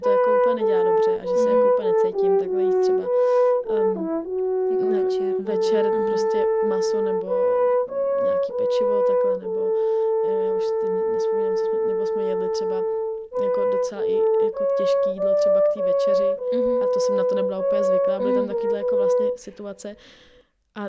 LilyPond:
\new Staff \with { instrumentName = "horn" } { \time 4/4 \tempo 4 = 99 b'4 a'4 b'4 a'8 g'8 | fis'4 b'4 a'8 e'8 fis'4~ | fis'4 a'2. | b'4 cis''4 b'4. a'8~ |
a'1~ | a'2 b'4 a'4 | cis''4 d''4 cis''4 b'4~ | b'4 cis''4 b'8 ais'8 b'4 | }